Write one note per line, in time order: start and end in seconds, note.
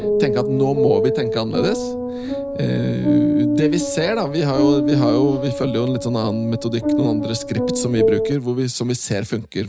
0.00 0.73 G#3
0.73 1.49 A3
1.52 2.27 B3
2.27 3.03 C#4
3.03 3.77 D4
3.77 4.53 C#4
4.55 5.30 D4
5.30 6.81 C#4
6.82 7.18 D4
7.18 7.56 C#4
7.56 7.94 B3
7.96 8.32 A3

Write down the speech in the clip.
tenke at nå må vi tenke annerledes. Eh, det vi ser, da vi, jo, vi, jo, vi, følger jo en litt sånn annen metodikk, noen andre skript som vi bruker, vi, som vi ser funker.